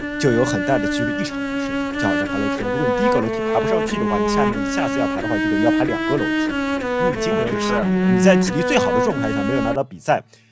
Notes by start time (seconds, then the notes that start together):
0.00 D4
1.29 C#4
1.94 D4
2.26 C#4
2.61 B3
3.23 A3
3.90 G#3
4.53 C#4
5.21 D#4
5.87 E4
6.17 D#4
6.50 C#4
6.81 B3
7.14 A3
7.49 G#3
7.82 F#3
8.48 B3
9.10 C#4